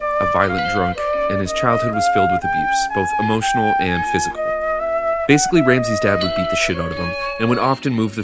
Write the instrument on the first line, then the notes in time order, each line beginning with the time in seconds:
flute
0.00 D5
0.47 F5
0.96 D5
1.45 D#5
1.92 F5
2.41 G5
2.89 G#5
3.40 G5
3.85 G#5
4.34 D#5
4.79 E5
5.28 F#5
5.54 E5
5.75 D#5
6.23 E5
6.73 C#5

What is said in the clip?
a violent drunk, and his childhood was filled with abuse, both emotional and physical. Basically, Ramsay's dad would beat the shit out of him and would often move the